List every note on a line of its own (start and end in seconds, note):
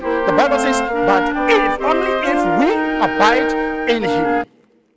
0.00 0.47 A#3
0.00 0.22 E4
0.00 0.44 G4
0.00 0.44 C5
0.24 0.44 D4
0.44 0.87 A3
0.44 0.88 C4
0.44 0.90 C5
0.44 1.33 F5
0.87 1.31 A#3
0.87 1.76 D4
0.94 1.34 A#4
1.33 1.78 B3
1.33 1.79 D5
1.33 1.77 G5
1.76 2.22 C4
1.76 2.21 G4
1.76 2.43 C5
1.76 2.22 D#5
2.22 2.67 D4
2.22 2.66 F4
2.22 2.66 F5
2.43 4.21 A#4
2.66 4.00 D#4
2.66 3.11 D#4
2.66 3.99 G5
3.14 3.99 D#3
3.99 4.44 A#3
3.99 4.44 D4
3.99 4.44 F5
4.24 4.44 G#4